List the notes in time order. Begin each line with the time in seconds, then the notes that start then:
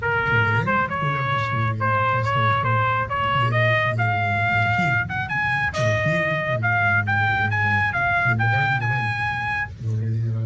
0.01 A#4
0.66 C5
0.89 C#5
1.80 C5
2.23 C#5
2.64 C5
3.09 C#5
3.51 D#5
3.98 F5
5.09 F#5
5.28 G#5
5.73 D#5
6.62 F5
7.06 G5
7.50 G#5
7.93 F5
8.38 G5
8.80 G#5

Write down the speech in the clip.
que le den una posibilidad a esa mujer de, de, elegir, elegir eh, democráticamente. democráticamente